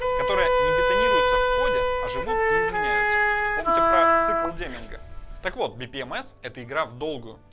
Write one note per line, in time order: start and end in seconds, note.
0.00 2.26 B4
2.26 2.72 A4
2.72 3.63 G#4
3.64 4.55 E4